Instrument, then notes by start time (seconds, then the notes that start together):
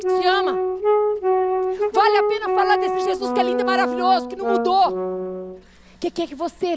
saxophone
0.00 F#4
0.80 G#4
1.18 F#4
1.79 G#4
1.93 A4
1.99 G#4
2.41 F#4
3.17 B3
4.38 A#3
4.80 F#3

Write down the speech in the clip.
que te ama. Vale a pena falar desse Jesus que é lindo e maravilhoso, que não mudou. Que quer que você